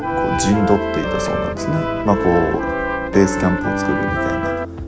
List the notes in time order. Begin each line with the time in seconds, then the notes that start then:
0.00 E3 E4 B4 G5
0.50 A3 C5 F5
0.77 E5
1.02 F#3 A4 D5
1.53 G#3 E4 B4 E5
2.05 A3 A4 C5
2.58 E3 G4
3.11 F#3 D4 A4
3.62 G3 G4 B4
4.13 C4 E4 E5
4.39 B3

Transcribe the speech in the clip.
こう陣取っていたそうなんですね、まあ、こうベースキャンプを作るみたいな